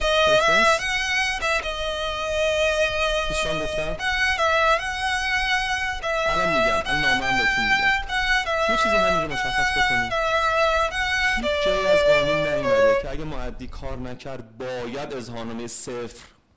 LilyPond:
\new Staff \with { instrumentName = "violin" } { \time 4/4 \tempo 4 = 147 dis''4 e''4 fis''4. e''8 | dis''1~ | dis''4.~ dis''16 fis''4 e''4 fis''16~ | fis''2~ fis''8. e''4~ e''16~ |
e''8. fis''4 g''2 fis''16~ | fis''8. e''2 fis''4~ fis''16~ | fis''8. e''2 fis''4~ fis''16 | d''2. cis''4 | }